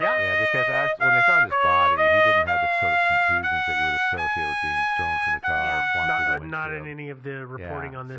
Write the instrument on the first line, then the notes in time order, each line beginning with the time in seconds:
trumpet
0.00 D#5
0.99 F5
1.50 C#5
1.96 D#5
2.46 F5
3.42 F#5
4.17 G#5
5.42 F#5